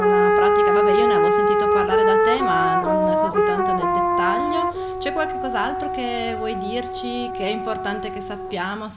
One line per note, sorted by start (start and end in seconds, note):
0.00 1.90 G#4
1.90 2.37 A4
2.39 2.84 F#4
2.84 3.32 D#4
3.34 3.57 G#4
3.57 3.81 F#4
3.81 4.74 F4
4.74 8.55 F#4